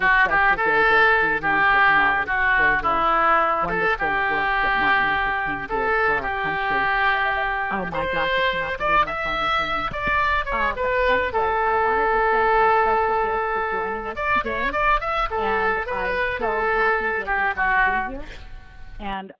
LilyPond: \new Staff \with { instrumentName = "oboe" } { \time 4/4 \tempo 4 = 106 fis'8 g'8 a'4. g'4. | fis'4 e'4. a'8 g'4~ | g'2 a'4 g'4~ | g'2 c''4. d''8 |
e''4. d''4 cis''8 b'4 | a'1~ | a'4 d''8 cis''8 d''8 e''8 a'4 | b'4 a'4. g'8 fis'4 | }